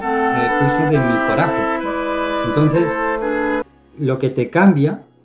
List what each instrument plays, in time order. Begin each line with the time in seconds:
0.00 bassoon A3, clarinet C4, oboe A4, flute F#5
0.46 bassoon B3, clarinet D4
0.91 bassoon C4, clarinet E4, oboe G4, flute E5
1.39 oboe A4
1.79 bassoon G#3, oboe B4, flute D5
2.72 bassoon A3, oboe A4, flute C5
3.19 clarinet D4, oboe G#4, flute B4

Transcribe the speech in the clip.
eh, uso de mi coraje. Entonces, lo que te cambia